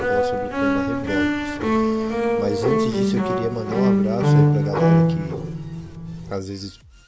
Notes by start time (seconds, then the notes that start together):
0.00 B3
0.51 C#4
1.07 D4
1.62 A3
2.10 A#3
2.66 A3
2.92 G3
3.17 F#3
3.73 G3
4.21 D3
4.78 E3